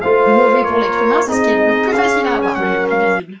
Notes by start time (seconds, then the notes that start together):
0.00 A3 F4 C5 F5
0.63 A#3 A#4 C#5
1.27 C4 D#4 G#4 D#5
1.92 C#4 F5
2.24 F#5
2.41 G#5
2.55 F#3 A#4 F#5
2.89 F5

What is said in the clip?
mauvais pour l'être humain, c'est ce qui est le plus facile à avoir. Ouais, le plus visible.